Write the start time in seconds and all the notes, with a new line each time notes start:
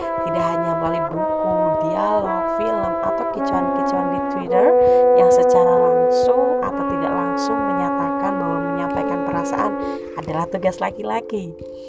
0.00 E4
1.12 D#4
2.24 E4
3.35 C#4
4.45 B3
6.67 C#4